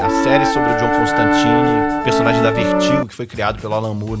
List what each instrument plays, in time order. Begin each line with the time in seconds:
0.00 bassoon C#4, clarinet E4, oboe A4, flute A5
0.29 flute G5
0.53 bassoon D4, clarinet D4, flute F#5
1.02 bassoon D3
2.02 bassoon A3, clarinet C#4, flute E5
2.53 bassoon F#3, clarinet D4, flute D5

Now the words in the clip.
A série sobre o John Constantine, personagem da Vertigo, que foi criado pelo Alan Moore